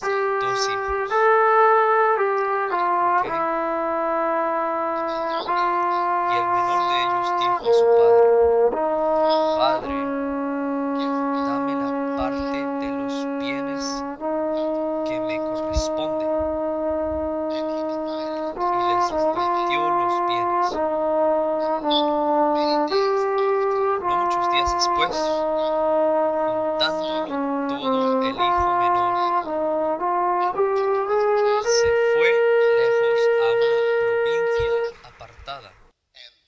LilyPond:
\new Staff \with { instrumentName = "trombone" } { \time 4/4 \tempo 4 = 55 g'4 a'4 g'8 f'8 e'4~ | e'4 f'2 ais4 | dis'4 cis'2.~ | cis'4 dis'2.~ |
dis'4 f'8 dis'16 f'4~ f'16 dis'4 | d'4 g'4 f'4 dis'4~ | dis'4 cis'8 c'8 f'4 dis'8 f'8 | g'8 gis'8 ais'2. | }